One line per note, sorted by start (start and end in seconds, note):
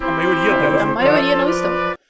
0.00 0.97 C4
0.00 0.97 E4
0.00 0.96 G4
0.00 1.46 C5
0.97 1.96 F3
0.97 1.95 F4
0.97 1.46 A4
1.46 1.95 B4
1.46 1.95 D5